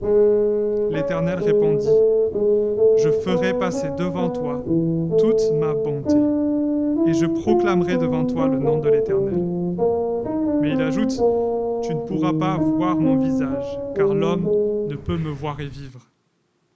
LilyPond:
\new Staff \with { instrumentName = "tuba" } { \time 4/4 \tempo 4 = 129 gis2 cis'4 gis4 | a4 gis4 a4 b4 | cis'4 b4 e4 a4~ | a4 d'2 e'4 |
f'4 b4 c'8 ais8 a8 g8 | f4 ais4 dis'8 d'8 c'4 | ais2 dis4 dis'4 | c'4 cis'4 g4 gis4 | }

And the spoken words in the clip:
L'Éternel répondit, Je ferai passer devant toi toute ma bonté, et je proclamerai devant toi le nom de l'Éternel. Mais il ajoute, Tu ne pourras pas voir mon visage, car l'homme ne peut me voir et vivre.